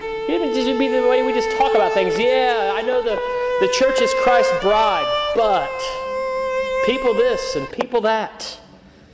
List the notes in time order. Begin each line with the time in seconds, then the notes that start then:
0.00 A4
3.09 B4
3.83 C5
4.59 D5
5.38 C5